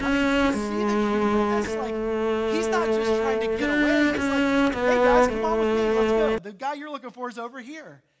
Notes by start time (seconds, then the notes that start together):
0.00 C#4
0.53 G#3
1.66 A3
3.59 D4
4.17 C#4
4.73 B3
5.29 A3